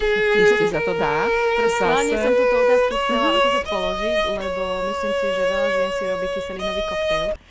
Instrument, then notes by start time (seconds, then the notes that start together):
violin
0.00 G#4
0.73 A#4
2.20 B4
2.91 C#5
3.65 D#5
4.40 C#5
6.58 D#5